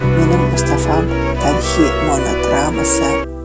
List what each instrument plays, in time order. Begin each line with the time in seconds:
0.00 cello B3, viola D4, violin F#4 B4
0.53 cello E4, viola E4, violin G4
0.82 cello D4, violin G#4
1.08 cello C#4, violin A#4 C#5
1.35 cello B3, viola F#4, violin B4 D5
1.62 cello A#3, viola G4, violin C#5 E5
1.89 viola F#4
2.13 violin B4 D5
2.19 cello B3
2.67 viola E4, violin A#4
2.73 cello C#4, violin C#5